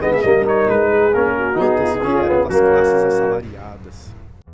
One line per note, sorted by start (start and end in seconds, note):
0.00 0.23 G#3
0.00 0.23 B3
0.00 0.25 G#4
0.00 0.12 D#5
0.13 0.22 E5
0.22 0.69 G3
0.22 0.44 A#3
0.22 0.89 A#4
0.22 0.44 D#5
0.44 1.12 D#4
0.44 0.69 C#5
0.69 1.14 G#3
0.69 1.14 B4
0.89 1.34 G#4
1.14 1.59 A#3
1.14 1.54 C#4
1.14 1.59 A#4
1.37 1.81 F#4
1.54 2.02 B3
1.54 1.99 D#4
1.60 2.48 G#4
1.81 1.91 F4
1.91 2.02 D#4
2.02 2.47 C#4
2.02 2.26 C#4
2.02 2.47 F4
2.26 2.48 B3
2.47 3.39 F#3
2.47 3.42 A#3
2.47 3.38 C#4
2.47 3.38 F#4